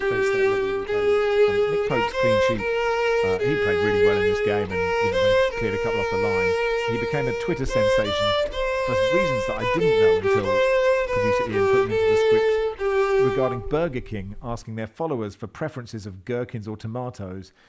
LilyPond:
\new Staff \with { instrumentName = "violin" } { \time 4/4 \tempo 4 = 141 g'2 gis'2~ | gis'8 ais'8 c''4 ais'2 | gis'2. ais'4 | c''4 ais'2.~ |
ais'2 c''4 d''4 | c''2~ c''8 b'8 a'4 | g'8 c''4. b'4 g'4 | a'2 g'2 | }